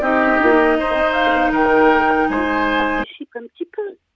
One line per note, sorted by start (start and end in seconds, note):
0.00 0.38 C4
0.00 3.04 D#4
0.00 0.77 G4
0.00 1.13 D#5
0.42 0.78 A#3
0.78 1.52 D#4
0.78 1.51 C5
1.13 1.51 F5
1.51 2.28 D#3
1.51 2.27 A#4
1.51 2.28 G5
2.28 3.04 G#3
2.28 3.04 C5
2.28 3.04 G#5